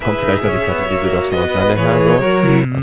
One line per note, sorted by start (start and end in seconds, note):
0.00 0.21 E4
0.00 0.85 G#4
0.00 0.42 B4
0.00 1.30 E5
0.21 0.43 D#4
0.45 0.67 C#4
0.45 1.33 C#5
0.67 0.88 B3
0.85 1.32 A#3
0.85 1.74 F#4
1.30 1.76 B3
1.30 2.19 B4
1.30 1.74 D#5
1.76 2.20 E3
1.76 2.21 G#4
1.76 2.64 C#5
2.19 2.64 F#3
2.19 2.43 F#4
2.19 2.63 A#4
2.44 2.65 E4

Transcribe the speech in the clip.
kommt vielleicht noch die Plattitüde, darf noch was sein, der Herr, so. Mhm.